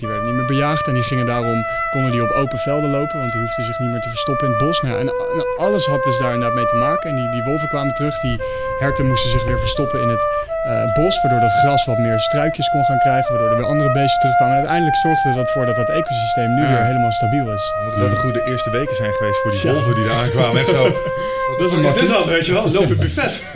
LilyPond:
\new Staff \with { instrumentName = "flute" } { \time 4/4 \tempo 4 = 86 d''2 e''4 d''8 e''8~ | e''2 d''4 b'4 | c''4 d''4 e''2 | c''2 d''4 e''4 |
f''4 e''4 f''4 d''8 dis''8 | f''4 g''4 dis''4 f''4~ | f''4 dis''2 c''4 | cis''4 ais'4 c''2 | }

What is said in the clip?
die werden niet meer bejaagd. En die gingen daarom, konden die op open velden lopen, want die hoefden zich niet meer te verstoppen in het bos. Nou ja, en, en alles had dus daar inderdaad mee te maken. En die, die wolven kwamen terug, die herten moesten zich weer verstoppen in het eh, bos, waardoor dat gras wat meer struikjes kon gaan krijgen, waardoor er weer andere beesten terugkwamen. En uiteindelijk zorgde dat voor dat dat ecosysteem nu Ja. weer helemaal stabiel is. Dan moeten dat de goede eerste weken zijn geweest voor die Ja. wolven die daar aankwamen. Echt zo, wat Dat is is, een is dit dan, weet je wel? Loop in het buffet.